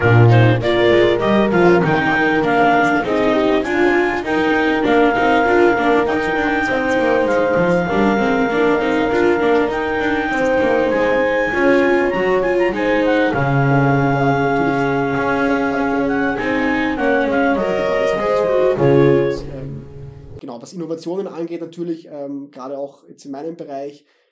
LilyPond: <<
  \new Staff \with { instrumentName = "clarinet" } { \time 4/4 \tempo 4 = 99 ais'8 c''8 d''4 dis''8 f''8 g''4 | f''4 dis''4 gis''4 g''4 | f''2 g''2 | f''1 |
g''2 gis''2 | ais''8 gis''16 ais''16 gis''8 fis''8 f''2~ | f''2~ f''8 fis''8 gis''4 | fis''8 f''8 dis''2 cis''4 | }
  \new Staff \with { instrumentName = "horn" } { \time 4/4 f'4 ais'2.~ | ais'4 gis'8 g'8 f'4 ais'4~ | ais'2. c''4~ | c''4 ais'2.~ |
ais'4 c''2 cis''4~ | cis''4 c''4 gis'2~ | gis'1 | cis''2 c''4 gis'4 | }
  \new Staff \with { instrumentName = "viola" } { \time 4/4 d'8 dis'8 f'4 g'8 f'8 dis'4 | d'4 dis'4 f'4 dis'4 | d'8 dis'8 f'8 d'8 dis'2~ | dis'4 d'8 c'8 d'8 dis'8 f'8 d'8 |
dis'2. f'4 | fis'8 f'8 dis'4 cis'2~ | cis'2. dis'4 | cis'4 ais'4 gis'8 fis'8 f'4 | }
  \new Staff \with { instrumentName = "double bass" } { \time 4/4 ais,4 ais8 gis8 g8 f8 dis4 | ais4 c'4 d'4 dis'4 | ais8 c'8 d'8 ais8 dis'8 d'8 c'8 ais8 | gis8 f8 g8 gis8 ais8 c'8 d'8 ais8 |
dis'8 d'8 c'8 ais8 gis4 cis'4 | fis4 gis4 cis2~ | cis4 cis'2 c'4 | ais8 gis8 fis4 gis4 cis4 | }
>>